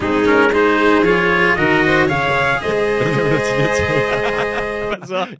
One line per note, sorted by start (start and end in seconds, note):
0.00 1.01 G#3
0.00 0.25 C4
0.00 0.50 D#4
0.00 0.26 G#4
0.25 0.51 C#4
0.25 0.52 A#4
0.52 1.04 D#4
0.52 1.57 G#4
0.52 1.04 C5
1.01 1.53 F3
1.01 1.57 F4
1.01 1.55 C#5
1.55 2.08 D#3
1.55 2.08 F#4
1.55 1.84 A#4
1.55 2.07 D#5
1.85 2.07 C5
2.07 2.60 C#3
2.07 4.93 G#4
2.07 2.59 C#5
2.07 2.60 F5
2.61 4.93 G#3
2.61 4.93 C5
2.61 4.93 D#5